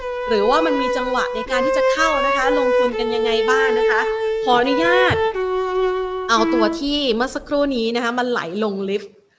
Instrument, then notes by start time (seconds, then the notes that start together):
violin
0.00 B4
1.48 C5
1.96 C#5
2.43 B4
2.92 A4
4.64 B4
5.12 A4
5.34 F#4
6.36 E4